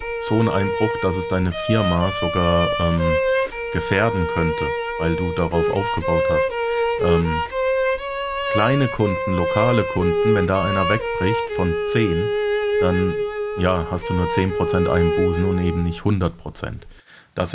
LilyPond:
\new Staff \with { instrumentName = "violin" } { \time 4/4 \tempo 4 = 120 ais'2. dis''4 | d''2 c''4 ais'4~ | ais'2. gis'8 ais'8 | c''4 ais'4 gis'8 ais'8 c''4 |
cis''2 c''2 | gis'4 cis''4 ais'4 gis'4~ | gis'1 | ais'4 gis'2. | }